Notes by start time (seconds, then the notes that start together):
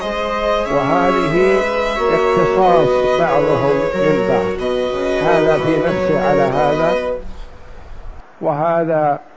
0.00 G#3 G#4 C5 D#5
0.65 C#4 C#5 E5
1.32 G#3 B4
1.95 A#3 F#4 C#5
2.62 B3 B4 D#5
3.25 E3 G#4 C#5
3.92 F#3 F#4 A#4
4.57 B2 B4 D#5
4.91 C#3
5.23 D#3
5.56 E3
5.86 F#3 C#5
6.21 A#4
6.51 B3 B4 D#5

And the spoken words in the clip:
وهذه اقتصاص بعضهم من بعض هذا في نفسه على هذا وهذا